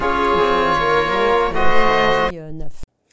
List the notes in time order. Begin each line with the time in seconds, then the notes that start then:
0.00 C#4 F4 G#4 C#5
0.38 C4
0.77 A#3 A#4
1.51 A3 F#4 C5 D#5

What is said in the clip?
Effinergie Renault ou Effinergie Neuf.